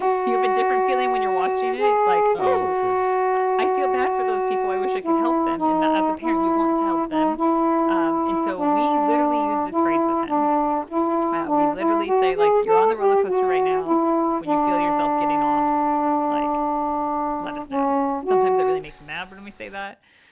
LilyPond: \new Staff \with { instrumentName = "saxophone" } { \time 4/4 \tempo 4 = 102 fis'2. gis'4 | fis'1~ | fis'8 e'4 dis'4 e'4. | dis'8 e'2 d'4.~ |
d'8 e'4 d'4 e'4 d'8 | e'8 fis'8 gis'8 a'8 g'8 fis'4 e'8~ | e'8 d'2.~ d'8~ | d'2 cis'4 fis'4 | }